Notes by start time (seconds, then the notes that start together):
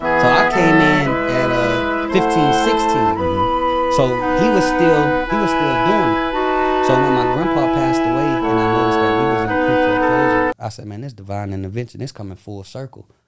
0.00 E3 B3 G#4 E5
0.51 F#3 A4
1.04 G#3 E4 B4
2.08 A3 C5
2.14 F#5
2.63 A5
3.15 B3 B4 B5
4.18 D#4 F#5
5.26 E4 G#5
6.31 D#4 F#4 A5
7.37 E4 G#5
8.41 A3 C#5 F#5
9.45 B3 D#4 B4
10.00 A4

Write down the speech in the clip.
So I came in at uh 15, 16. So he was still he was still doing it. So when my grandpa passed away and I noticed that we was in pre foreclosure, I said, man, this divine intervention, this coming full circle.